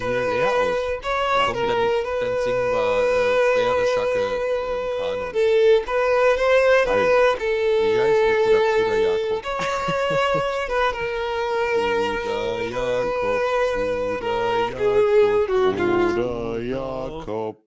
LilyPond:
\new Staff \with { instrumentName = "violin" } { \time 4/4 \tempo 4 = 118 b'2 cis''4 ais'4 | b'1~ | b'2~ b'8 a'4 b'8~ | b'8 c''4 b'4 a'4.~ |
a'2~ a'8 cis''4.~ | cis''4 b'8 ais'2~ ais'8~ | ais'4 b'2. | ais'4 gis'4. fis'8 f'4 | }